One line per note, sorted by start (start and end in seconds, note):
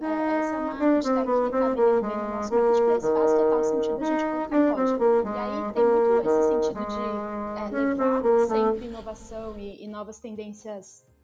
0.00 0.74 D#4
0.79 1.03 D4
1.03 1.25 C4
1.25 1.49 B3
1.51 1.76 C4
1.76 2.01 A#3
2.01 2.50 G#3
2.50 2.99 A#3
3.01 3.99 D#3
3.99 4.49 D#4
4.50 4.75 D4
4.75 4.98 C4
4.98 5.23 A#3
5.23 5.72 G#3
5.74 6.22 A#3
6.22 6.72 D#3
6.74 7.70 G#3
7.70 7.95 C#4
7.97 8.22 C4
8.22 8.47 A#3
8.48 8.73 A3